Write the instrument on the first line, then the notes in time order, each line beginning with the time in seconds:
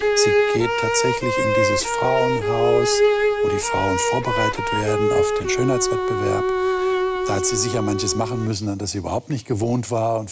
violin
0.00 G#4
0.59 A#4
1.20 C5
1.83 A#4
2.40 G#4
3.62 A#4
4.24 B4
4.56 A#4
4.85 G#4
5.44 F#4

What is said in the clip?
Sie geht tatsächlich in dieses Frauenhaus, wo die Frauen vorbereitet werden auf den Schönheitswettbewerb. Da hat sie sicher manches machen müssen, an das sie überhaupt nicht gewohnt war und